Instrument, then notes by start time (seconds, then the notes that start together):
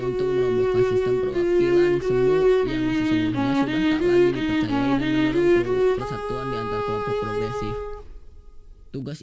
viola
0.00 F#4
1.33 F4
2.01 F#4
2.66 D#4
3.34 C#4
3.67 D#4
3.99 F4
4.34 D#4
4.68 C#4
5.00 D#4
5.33 F4
5.65 F#4
5.99 G#4